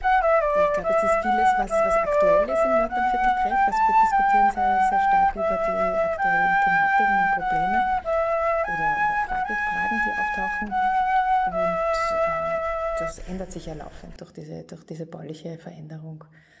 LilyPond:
\new Staff \with { instrumentName = "flute" } { \time 4/4 \tempo 4 = 146 fis''8 e''8 d''4 e''4 fis''4 | e''4 d''4 e''4 fis''4~ | fis''8 g''8 a''4 g''4 fis''4 | g''4 e''2 g''4~ |
g''2 fis''4. e''8~ | e''4 gis''4. fis''8 gis''4~ | gis''2 fis''2 | e''1 | }